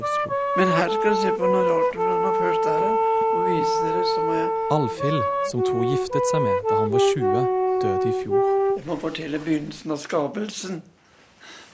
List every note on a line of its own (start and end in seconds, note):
0.00 0.27 D5
0.27 0.82 C#5
0.83 1.38 A4
1.38 1.93 B4
1.94 4.97 A4
4.97 5.51 C#5
5.51 6.07 F#4
6.09 6.61 B4
6.61 6.88 A4
6.88 7.15 G4
7.15 8.25 F#4
8.25 8.80 G4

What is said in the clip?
Oslo. Men her skal du se på noe rart når jeg først er her, og vise dere så må jeg Alfhild, som Tor giftet seg med da han var 20, døde i fjor. Jeg må fortelle begynnelsen av skapelsen.